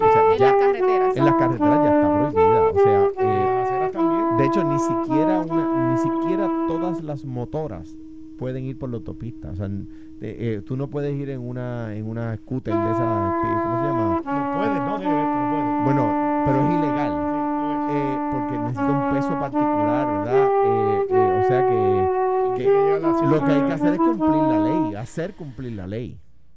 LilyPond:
\new Staff \with { instrumentName = "saxophone" } { \time 4/4 \tempo 4 = 77 a'8 g'8 fis'8 e'8 d'4 a'8 g'8 | fis'4 e'4. dis'8 e'4~ | e'4 dis'2.~ | dis'1~ |
dis'16 e'2 cis'4 d'8.~ | d'1 | cis'4 d'4 g'4 fis'4~ | fis'4 g'8 e'8 cis'8 d'16 e'16 dis'4 | }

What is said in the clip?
en las carreteras. En las carreteras ya está prohibida. O sea, en eh, las aceras también. De hecho, ni siquiera una, ni siquiera todas las motoras pueden ir por la autopista. O sea, eh, tú no puedes ir en una en una scooter de esas, ¿cómo se llama? No puedes, no debes, pero puedes. Bueno, pero es ilegal. Sí, lo es. Eh, porque necesita un peso particular, ¿verdad? Eh, o sea que, lo que hay que hacer es cumplir la ley, hacer cumplir la ley.